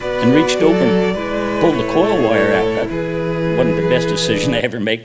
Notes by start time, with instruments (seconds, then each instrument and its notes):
0.00 cello B3, viola F#4, violin B4 D5
0.58 cello F#3, violin A4
1.14 cello G#3, viola E4, violin B4
1.71 cello A3, violin C#5
2.02 violin A4
2.17 violin G#4
2.27 cello A2, violin A4
2.89 cello E3, violin G#4 B4
4.30 viola D4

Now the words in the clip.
and reached over and pulled the coil wire out. That wasn't the best decision I ever make.